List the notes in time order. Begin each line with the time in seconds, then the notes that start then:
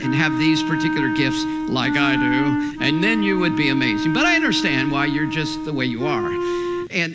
0.00 D#4
1.80 D4
2.74 D#4
5.96 F4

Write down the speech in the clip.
and have these particular gifts like I do, and then you would be amazing. But I understand why you're just the way you are. And,